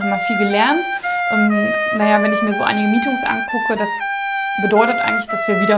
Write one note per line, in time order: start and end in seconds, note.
0.00 0.50 F5
0.50 1.00 G5
1.03 1.49 F5
1.49 1.99 D#5
2.00 2.50 D5
2.50 3.48 G5
3.48 3.73 A5
3.76 4.00 A#5
4.00 4.75 G5
4.75 5.25 F5
5.28 5.75 E5